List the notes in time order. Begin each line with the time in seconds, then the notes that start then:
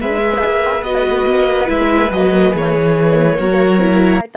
0.00 G#3 G#4 B4 E5
0.44 A#3
0.82 B3 F#4 D#5
1.26 A#3
1.66 G#3 E4 E5
2.10 F#3 F#4 D#5
2.50 E3 G#4
2.56 C#5
3.38 F#3 F#4 A#4
3.80 E4